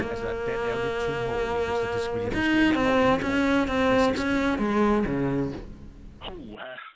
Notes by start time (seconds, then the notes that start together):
0.00 A#3
2.34 D#4
2.74 C4
3.22 C#4
3.67 C4
4.16 C#4
4.58 G#3
5.06 C#3